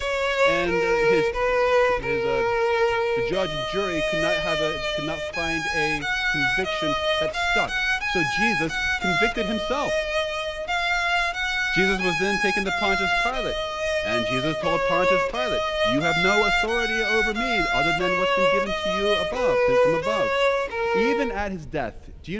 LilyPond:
\new Staff \with { instrumentName = "violin" } { \time 4/4 \tempo 4 = 90 cis''4 ais'4 b'4 ais'4~ | ais'4 dis''2. | gis''4 fis''4 dis''4 f''8 fis''8 | gis''4 fis''8 f''8 dis''2 |
f''4 fis''4 gis''4 f''4 | dis''2 cis''4 dis''4 | f''4 fis''4 f''4 cis''4 | dis''4 b'4 cis''4 ais'4 | }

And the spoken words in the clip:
and uh, his, his, uh, the judge and jury could not, have a, could not find a conviction that stuck. So Jesus convicted himself. Jesus was then taken to Pontius Pilate. And Jesus told Pontius Pilate, You have no authority over me other than what's been given to you above, than from above. Even at his death, do you